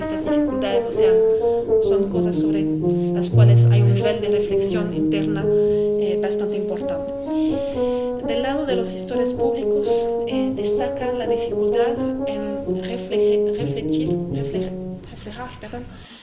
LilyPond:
\new Staff \with { instrumentName = "tuba" } { \time 4/4 \tempo 4 = 128 dis'8 d'8 c'8 ais8 a4 ais8 a8 | g8 f8 dis4 f4 ais,4~ | ais,8 ais8 gis8 g8 f8 dis4 gis8~ | gis2~ gis8 cis'4 dis'8 |
cis'8 b4 cis'4 fis4 b8 | ais8 gis8 ais4 c'8 gis8 cis'8 b8 | ais8 gis8 ais8 c'8 cis'4 fis4 | gis4 cis8 dis8 f8 cis8 fis4 | }